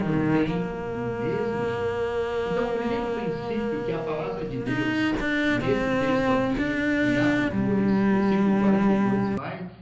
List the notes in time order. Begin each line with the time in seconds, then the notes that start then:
0.00 D#3
0.46 A#3
4.67 D#4
5.20 D4
5.60 C4
6.58 D4
7.52 G3